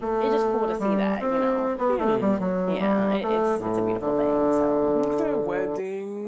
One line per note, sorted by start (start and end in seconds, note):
0.01 0.79 A3
0.79 1.19 G3
1.19 1.77 C4
1.77 1.97 B3
1.98 2.18 A3
2.21 2.39 G3
2.39 2.79 F#3
2.79 3.19 G3
3.22 3.59 A3
3.59 3.99 A2
4.00 5.80 D3